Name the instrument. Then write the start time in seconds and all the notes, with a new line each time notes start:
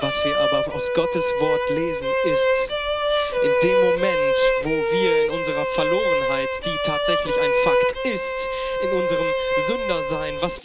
violin
0.00 D5
0.70 B4
2.01 C5
2.69 D5
3.31 B4
3.97 C5
4.65 A#4
5.29 C5
6.62 D5
7.26 B4
7.94 C5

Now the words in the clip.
was wir aber aus Gottes Wort lesen, ist, in dem Moment, wo wir in unserer Verlorenheit, die tatsächlich ein Fakt ist, in unserem Sündersein, was